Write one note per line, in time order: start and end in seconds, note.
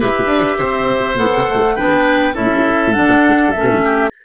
0.00 0.26 E4
0.00 1.16 G4
0.00 0.58 B4
0.00 1.17 E5
0.26 0.55 D4
0.58 1.18 C4
0.58 1.75 C5
1.16 1.47 B3
1.16 1.75 A4
1.16 1.75 F#5
1.48 1.78 A3
1.75 2.33 B3
1.75 2.33 D4
1.75 2.33 B4
1.75 2.34 G5
2.33 2.92 C#4
2.33 2.92 E4
2.33 3.81 A4
2.33 2.92 E5
2.92 3.53 D4
2.92 3.55 D4
2.92 3.50 F#5
3.50 4.10 A3
3.50 4.10 C#4
3.50 4.09 E5
3.83 4.10 G4